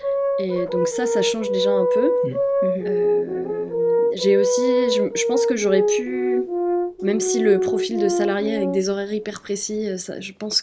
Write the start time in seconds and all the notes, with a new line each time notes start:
0.00 C#5
0.48 B4
0.55 C#5
0.69 B4
0.92 A#4
1.38 B4
2.32 C#5
2.80 G#4
3.27 F#4
3.44 G#4
3.70 A#4
4.18 B4
5.11 A#4
5.57 G#4
6.05 F#4
6.46 F4
6.98 F#4
7.90 F4
8.39 C#4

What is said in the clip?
Et donc ça, ça change déjà un peu. Mhm. Euh, j'ai aussi, je, je pense que j'aurais pu, même si le profil de salarié avec des horaires hyper précis, euh, ça- je pense